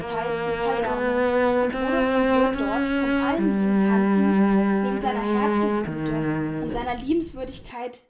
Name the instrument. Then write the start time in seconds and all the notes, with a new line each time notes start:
cello
0.00 A#3
0.86 B3
1.72 C4
2.53 C#4
3.37 G3
5.01 G#3
5.86 D#3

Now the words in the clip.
Zeit in Palermo und wurde und wird dort von allen, die ihn kannten, wegen seiner Herzensgüte und seiner Liebenswürdigkeit